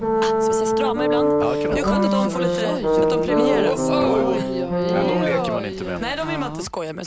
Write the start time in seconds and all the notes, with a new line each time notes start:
0.00 A3
0.93 D3
1.83 G3
2.31 F3
2.81 D#3
3.26 D3
3.73 C3
4.68 F3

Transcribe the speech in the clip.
ska vi säga strama ibland. Ja, kan det är de. skönt att de får lite, att de premieras. Oj, oj, Nej, de leker man inte med. Nej, de vill man inte skoja med.